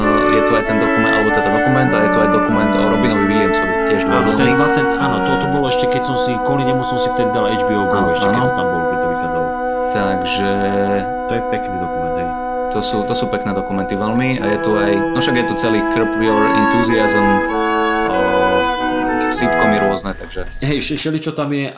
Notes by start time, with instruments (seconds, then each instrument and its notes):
0.00 bassoon D4, clarinet F#4, oboe A4, flute D5
0.62 bassoon C#4, clarinet E4, flute E5
1.26 bassoon D4, clarinet D4, flute F#5
1.84 bassoon F#3, flute D5
2.48 bassoon G3, oboe B4, flute E5
3.12 bassoon A3, oboe A4
3.74 clarinet C#4
4.07 oboe G4
4.36 bassoon A#3, oboe F#4, flute F#5
4.99 bassoon F#3, oboe A#4
5.61 bassoon B3, clarinet D#4, oboe B4
14.37 bassoon E3, clarinet E4, flute G#5
15.63 bassoon E4
16.22 bassoon C#4, oboe C#5, flute A5
16.88 bassoon B3, oboe G#4, flute G#5
17.48 bassoon A3, oboe C#5, flute F#5
18.12 bassoon B3, oboe B4
18.76 bassoon B2, clarinet D#4
19.07 oboe A4
19.35 bassoon E3, clarinet B3, oboe G#4, flute E5